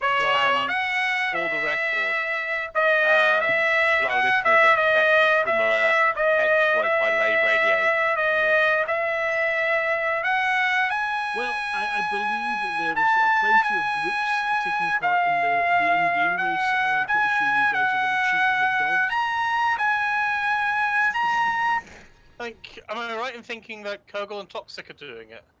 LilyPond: \new Staff \with { instrumentName = "trumpet" } { \time 4/4 \tempo 4 = 88 cis''4 fis''4 e''2 | dis''4 e''4 fis''8 e''8 dis''4 | e''4 dis''4 e''2 | dis''4 e''2 fis''4 |
gis''2. a''4 | gis''2 f''2 | fis''4 gis''4 fis''2 | ais''4 gis''2 ais''4 | }